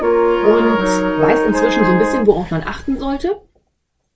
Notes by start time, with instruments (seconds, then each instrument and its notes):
0.00 bassoon A#3, clarinet F4, oboe A#4, flute C#5
0.41 bassoon G#3
0.76 bassoon F#3, clarinet D#4
1.16 bassoon D#3
1.49 bassoon G#3, oboe G#4, flute C5